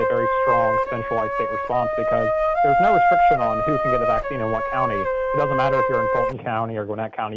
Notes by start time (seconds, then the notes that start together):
0.00 C5
0.85 C#5
1.70 D#5
2.54 F5
3.36 D#5
4.22 C#5
5.04 C5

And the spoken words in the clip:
a very strong centralized state response because there's no restriction on who can get the vaccine in what county. It doesn't matter if you're in Fulton County or Gwinnett County.